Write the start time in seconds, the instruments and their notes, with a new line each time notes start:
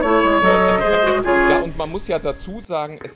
0.00 bassoon A3, clarinet E4, flute C#5, oboe C#5
0.23 bassoon G#3
0.41 bassoon F#3, clarinet A4, flute D#5
0.79 bassoon G#3, clarinet G#4, oboe C5
1.03 clarinet F#4
1.23 bassoon C#3, clarinet F4, oboe G#4, flute C#5